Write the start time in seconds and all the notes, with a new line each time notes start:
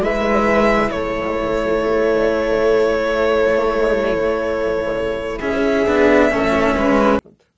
0.00 G#3 E4 B4 E5
0.90 A3 A4 C#5
5.40 C#4 G#4 E5
5.86 B3 D4
6.30 A3 C#4 A4
6.77 G#3 B4